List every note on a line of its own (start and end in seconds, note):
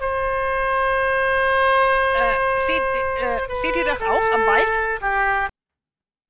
0.00 3.49 C5
3.49 3.99 B4
4.00 5.00 A4
5.00 5.50 G4